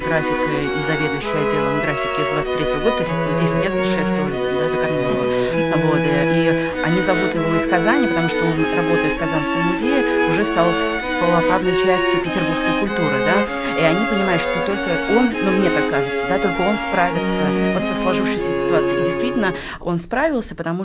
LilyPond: <<
  \new Staff \with { instrumentName = "violin" } { \time 4/4 \tempo 4 = 98 b'4 fis''4 e''2 | dis''4 cis''2 dis''4~ | dis''4 gis''2 fis''4 | e''8 fis''4. gis''4 a''4 |
gis''4 fis''2 ais''4 | gis''4 fis''4 f''2 | fis''4 gis''8 fis''8 f''2 | dis''2 cis''2 | }
  \new Staff \with { instrumentName = "violin" } { \time 4/4 fis'2 b'4 cis''4 | b'2 ais'4 b'4~ | b'1~ | b'4. a'8 gis'4 cis''4 |
gis'4 cis''4 b'4 cis''4 | dis''4 c''4 cis''2~ | cis''4 gis'2 ais'4~ | ais'4 gis'2. | }
  \new Staff \with { instrumentName = "viola" } { \time 4/4 dis'4 cis'4 gis'4 fis'4~ | fis'4 gis'4 fis'2~ | fis'4 e'2 dis'4 | e'4. dis'4. e'4~ |
e'2 dis'4 fis'8 f'8 | dis'4 gis'2. | cis'4 dis'4 cis'2~ | cis'4 c'4 f'2 | }
  \new Staff \with { instrumentName = "cello" } { \time 4/4 b4 ais4 gis4 ais4 | b4 e4 fis4 b4 | b,4 e2 b8 a8 | gis8 a8 b4 c'4 cis'4 |
b4 a4 b4 fis'4 | c'4 gis4 cis'4~ cis'16 b8. | ais4 c'4 cis'4 ais4 | fis4 gis4 cis2 | }
>>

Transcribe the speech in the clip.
графика и заведующий отделом графики с 23 -го года, то есть 10 лет предшествовали да, до Корнилова. Mm-hmm. Вот, и, и они зовут его из Казани, потому что он, работая в Казанском музее, уже стал полноправной частью петербургской культуры, да, и они понимают, что только он, ну, мне так кажется, да, только он справится mm-hmm. вот со сложившейся ситуацией. И действительно, он справился, потому